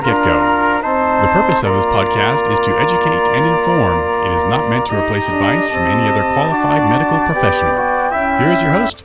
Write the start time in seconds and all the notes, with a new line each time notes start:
0.00 D4 F4 A#4 A#5
0.81 C4 D#4 C5 A5
1.64 A#3 F4 D5 A#5
4.88 D#4 G4 D#5
5.29 D4
5.69 C4 A5
6.50 D4 F#4 D5
7.31 B3 G4 G5
7.76 F#4
8.11 C#4 E4 E5